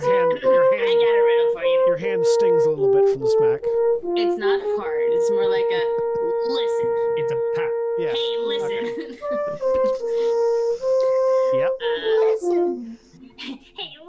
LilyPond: \new Staff \with { instrumentName = "horn" } { \time 4/4 \tempo 4 = 150 b'4 c''4 ais'2 | c''4 ais'2 g'4 | a'4 ais'4 f'4 g'8 gis'8 | ais'1~ |
ais'1~ | ais'2. d''4 | c''4 ais'2 c''4~ | c''4. ais'8 a'4 f'4 | }